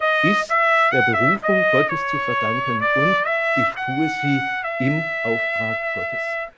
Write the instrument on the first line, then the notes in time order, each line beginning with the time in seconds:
trumpet
0.00 D#5
0.49 E5
0.91 F#5
1.13 E5
1.42 D#5
1.88 C#5
2.80 D5
3.25 E5
3.76 F#5
4.63 E5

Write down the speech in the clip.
ist der Berufung Gottes zu verdanken und ich tue sie im Auftrag Gottes.